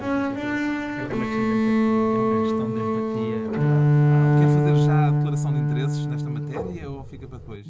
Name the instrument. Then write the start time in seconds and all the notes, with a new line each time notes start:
double bass
0.00 C#4
0.35 D4
1.11 A3
3.56 D3